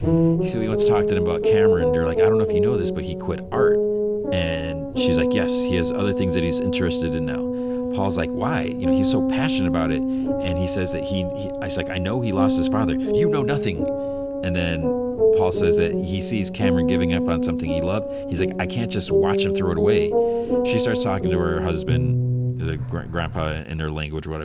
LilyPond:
\new Staff \with { instrumentName = "tuba" } { \time 4/4 \tempo 4 = 85 e8 fis8 gis4 a8 b8 a8 gis8 | fis4 gis4 cis'4 b4~ | b1~ | b8 c'2 cis'4.~ |
cis'4. c'4 gis4 cis'8~ | cis'4 b8 a8 gis8 fis4 b8~ | b4 cis'4 fis4 g4 | gis8 ais8 b4 fis4 b,4 | }